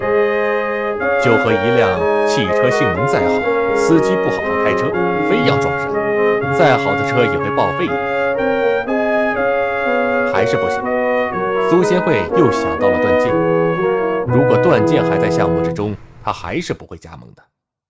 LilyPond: <<
  \new Staff \with { instrumentName = "trumpet" } { \time 4/4 \tempo 4 = 122 dis''2 f''4 g''4 | gis''4 dis''4 f''2 | dis''2 f''2 | dis''4 f''2 cis''4 |
f''4 g''4 gis''4 f''4~ | f''4 fis''4 dis''4 cis''4 | b'4 cis''4 dis''4 cis''4~ | cis''4 b'4 gis'2 | }
  \new Staff \with { instrumentName = "horn" } { \time 4/4 c''2 cis''2~ | cis''4 c''8 ais'8 gis'4 ais'4~ | ais'4 gis'2.~ | gis'1 |
cis''2 dis''4 cis''4~ | cis''2 b'4 ais'4 | gis'4 fis'8 e'8 dis'4 gis'4 | fis'8 e'8 dis'4 e'2 | }
  \new Staff \with { instrumentName = "trombone" } { \time 4/4 gis'2. ais'4 | dis'4 gis'8 fis'8 f'8 dis'8 cis'4~ | cis'4 c'4 cis'2~ | cis'8 c'8 cis'2. |
gis'4 ais'4 gis'2~ | gis'4 fis'2~ fis'8 e'8 | dis'4 cis'4 b2 | ais4 b2. | }
  \new Staff \with { instrumentName = "tuba" } { \time 4/4 gis2 cis'8 c'8 ais4 | gis2 cis'8 c'8 ais8 gis8 | fis4 gis8 fis8 f8 dis8 cis4 | gis4 cis2. |
cis'4 c'8 ais8 c'4 cis'4 | b4 ais4 b4 fis4 | gis4 ais4 b4 e4 | fis4 b,4 e2 | }
>>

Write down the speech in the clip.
就和一辆汽车性能再好，司机不好好开车，非要撞山，再好的车也会报废一样。还是不行。苏仙慧又想到了段剑，如果段剑还在项目之中，他还是不会加盟的。